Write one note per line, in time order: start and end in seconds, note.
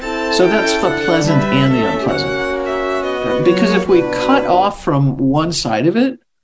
0.00 0.42 C4
0.00 1.06 E4
0.00 1.25 A4
0.00 0.42 A5
0.42 0.84 C#4
0.42 0.83 G5
0.83 1.22 D4
0.83 1.25 F#5
1.06 1.47 D4
1.22 1.64 G3
1.22 1.67 B4
1.22 2.07 E5
1.48 1.57 C#4
1.57 1.67 B3
1.67 2.09 A3
1.67 3.22 C#4
1.67 1.99 A4
2.00 2.10 G4
2.07 3.01 A#3
2.07 4.71 F#4
2.07 2.59 F#5
2.66 3.03 E5
3.01 3.43 B3
3.01 3.44 D#5
3.22 3.64 B3
3.44 3.84 F#3
3.44 3.85 C#5
3.66 3.87 A#3
3.84 4.68 B2
3.84 4.71 D4
3.84 4.71 B4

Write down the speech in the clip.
So that's the pleasant and the unpleasant. Uh, because if we cut off from one side of it,